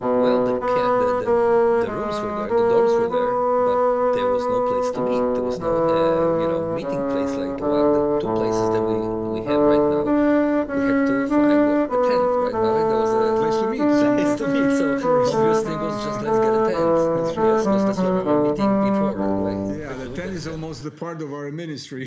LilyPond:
\new Staff \with { instrumentName = "bassoon" } { \time 4/4 \tempo 4 = 97 b,4 b4 ais4 gis4 | ais4 b2. | b,4 e2 cis4~ | cis16 d4 a,2 d8.~ |
d16 d'4 cis'4 d'4 b8.~ | b16 a2 d'4 cis'8.~ | cis'16 b8 a8 gis4 a8. e4 | a8 g8 fis8 d8 g4 g,4 | }